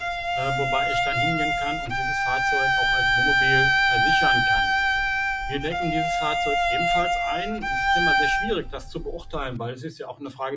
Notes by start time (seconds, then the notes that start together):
0.00 F5
1.89 G5
5.71 F5
7.61 G5